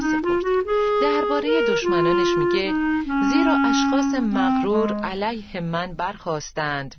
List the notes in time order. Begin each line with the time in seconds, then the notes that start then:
0.00 D#4
0.22 F4
0.41 F#4
0.64 G#4
1.44 A#4
1.82 F4
2.62 D#4
3.05 C#4
4.28 C4
4.67 G#3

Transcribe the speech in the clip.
سپرد. درباره دشمنانش میگه زیرا اشخاص مغرور علیه من برخواستند